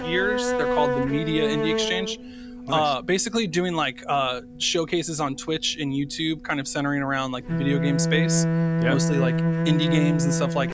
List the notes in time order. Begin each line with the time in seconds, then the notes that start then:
0.00 B3
1.08 A3
2.12 B3
7.48 E3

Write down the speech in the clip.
years. They're called the Media Indie Exchange. Nice. Uh, basically doing like uh, showcases on Twitch and YouTube, kind of centering around like the video game space, yeah. mostly like indie games and stuff like